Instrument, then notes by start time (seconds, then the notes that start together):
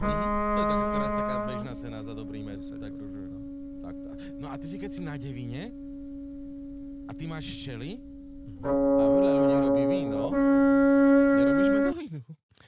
bassoon
0.01 G#3
1.64 C#4
8.63 C#3
10.30 C#4